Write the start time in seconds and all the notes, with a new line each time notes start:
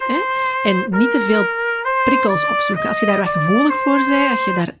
0.00 C5
0.92 A#4
1.84 C5
2.28 D5
2.75 D#5
3.25 D5
3.69 C5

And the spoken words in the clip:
Hè? En niet te veel prikkels opzoeken. Als je daar wat gevoelig voor bent, als, je daar,